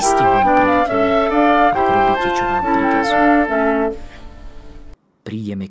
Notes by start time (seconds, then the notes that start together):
0.00 E4 G4 A#4 G5
0.23 C5
0.41 B3 D4 D5
0.66 F5
0.86 C#4 A4 E5
1.30 D4 D5 F5
1.73 E4 G4 C5 G5
2.15 F4 A5
2.61 C#4 E4 A4
2.82 G5
3.03 D4 F5
3.46 A3 C#4 E5